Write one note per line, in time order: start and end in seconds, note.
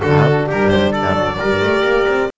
0.00 0.49 D3
0.00 1.38 D4
0.00 0.47 F#4
0.00 0.46 A4
0.47 1.14 G3
0.47 0.91 G4
0.47 0.69 A#4
0.69 0.92 C5
0.91 1.37 A4
0.91 2.30 D5
1.14 1.37 F#3
1.39 1.59 G3
1.39 2.30 G4
1.39 2.30 A#4
1.59 1.82 A3
1.83 2.06 A#3
2.07 2.30 C4